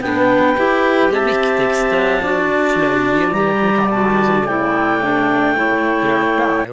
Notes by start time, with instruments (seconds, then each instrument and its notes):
0.00 cello B3, clarinet D4 G5, saxophone B4
0.57 cello E4, clarinet G4
1.09 cello C4, saxophone E5, clarinet A5
2.21 cello D4, clarinet F#4, saxophone D5
3.31 cello G3, clarinet G4 A#5
3.90 clarinet F#4 A5
4.44 cello A3, clarinet E4 G5
5.02 clarinet D4
5.55 clarinet E4, saxophone C#5